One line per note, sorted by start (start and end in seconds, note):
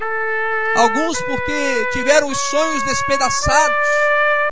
0.00 1.13 A4
1.13 2.26 B4
2.28 3.42 C#5
3.42 4.50 D5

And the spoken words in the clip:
Alguns porque tiveram os sonhos despedaçados.